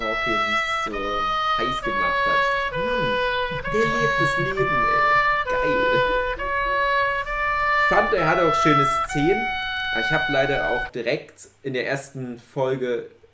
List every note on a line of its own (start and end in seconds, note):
0.00 0.90 E5
0.92 1.82 D#5
1.82 2.71 C#5
2.71 3.62 B4
3.63 4.54 C#5
4.56 5.45 D5
5.45 6.36 B4
6.38 7.25 C#5
7.25 8.16 D5
8.17 9.07 E5
9.08 10.89 F#5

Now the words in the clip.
Hawkins so heiß gemacht hat. Ich dachte, ah Mann, der lebt das Leben, ey. Geil. Ich fand, er hatte auch schöne Szenen. Aber ich habe leider auch direkt in der ersten Folge